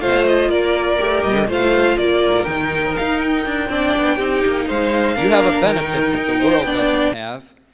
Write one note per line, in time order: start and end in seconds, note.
0.00 0.49 A3
0.00 0.98 F4
0.00 0.49 C5
0.00 0.25 F5
0.26 0.50 D#5
0.49 0.98 A#3
0.49 1.47 A#4
0.49 1.23 D5
0.98 1.24 A3
0.98 1.47 G4
1.23 1.48 G3
1.23 1.47 D#5
1.48 1.97 A3
1.48 2.45 F4
1.48 1.97 C5
1.48 1.97 F5
1.97 2.46 A#3
1.97 3.70 A#4
1.97 2.44 D5
2.44 2.96 D#3
2.44 3.68 D#4
2.44 2.93 G5
2.96 3.45 D#4
2.96 3.20 F5
3.20 4.68 G5
3.45 3.69 D4
3.69 3.93 C4
3.69 4.18 D4
3.69 4.16 D5
3.97 4.18 B3
4.16 4.43 C4
4.16 5.15 D#4
4.16 4.65 G4
4.45 4.69 A#3
4.67 5.15 G#3
4.67 5.16 C5
4.67 5.66 F5
5.15 5.63 A#3
5.15 5.64 D4
5.15 6.39 A#4
5.63 6.12 D#3
5.63 6.65 D#4
5.63 7.14 G5
6.16 6.63 D#4
6.39 6.63 C5
6.63 7.12 B3
6.63 7.14 D4
6.63 7.14 D5